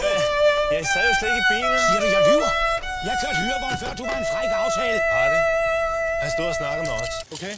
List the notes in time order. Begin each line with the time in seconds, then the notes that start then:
0.01 D5
0.83 G5
1.22 F#5
1.61 E5
1.99 D5
2.40 E5
2.82 F#5
4.02 E5